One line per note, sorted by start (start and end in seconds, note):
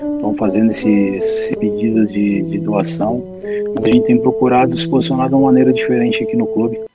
0.00 0.38 D4
0.42 0.80 C#4
0.81 1.17 B3
1.17 1.55 A3
1.55 1.92 G#3
1.92 2.30 F#3
2.30 3.06 E3
3.07 3.42 F#3
3.42 3.80 G#3
3.80 4.56 A3
4.58 5.34 E3
5.36 6.87 A3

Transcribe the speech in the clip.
fazendo esse, esse pedido de, de doação, mas a gente tem procurado se posicionar de uma maneira diferente aqui no clube.